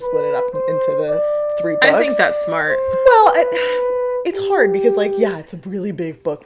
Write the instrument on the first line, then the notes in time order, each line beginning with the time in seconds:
horn
0.00 B4
0.53 C5
1.07 D5
2.67 C5
3.20 B4
4.31 G4